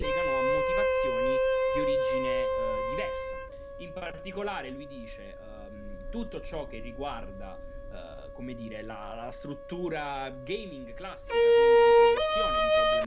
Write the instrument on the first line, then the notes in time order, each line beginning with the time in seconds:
violin
0.02 C5
3.48 C#5
11.30 A#4
12.16 D#5